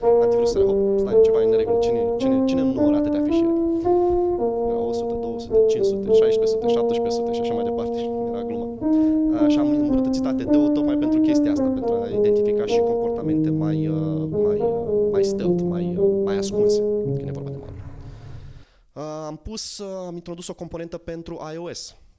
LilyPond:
\new Staff \with { instrumentName = "tuba" } { \time 4/4 \tempo 4 = 109 ais4 g4 a4 ais4 | c'4 d'4 e'4 f'4 | ais2 a8 g8 a4 | ais1 |
dis'4 d'4 c'4 d'4 | dis'8 d'8 c'8 ais8 gis4 ais4 | dis2 gis8 ais8 gis8 g8 | f4 g4 gis4 cis4 | }